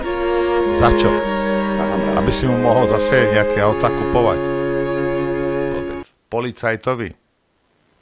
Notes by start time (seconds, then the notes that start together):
0.00 A#3 F4 A#4 C#5
0.64 G#3
1.22 G3 D#4
2.44 G#3 G#4 C5
3.64 C#3 F4 C#5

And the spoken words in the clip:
Za čo? Za hamra. Aby si mu mohol zase nejaké auta kupovať. Povedz policajtovi.